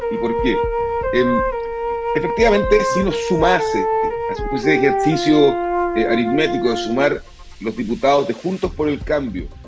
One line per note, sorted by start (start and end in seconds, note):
0.00 1.03 A#4
1.03 1.52 C5
1.52 2.53 A#4
2.53 3.04 C5
3.09 3.58 A#4
3.58 4.09 A4
4.09 4.35 A#4
4.35 4.60 G#4
4.62 5.10 G4
5.10 7.16 F4